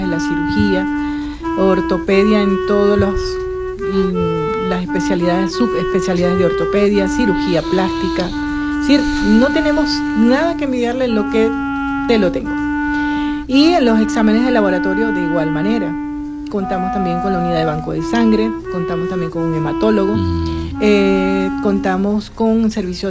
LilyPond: \new Staff \with { instrumentName = "clarinet" } { \time 4/4 \tempo 4 = 87 d'2 e'4 fis'4~ | fis'4. g'8 a'4 d'8 e'8 | fis'4 g'4 d'4 e'4 | d'1 |
cis'2 d'4. cis'8 | d'1 | b2 e'4 fis'4 | e'2 cis'2 | }